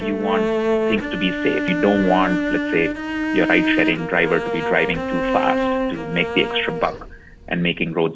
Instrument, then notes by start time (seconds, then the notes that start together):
cello
0.00 A3
1.00 D4
2.95 D#4
3.96 A#3
4.95 C4
5.94 A#3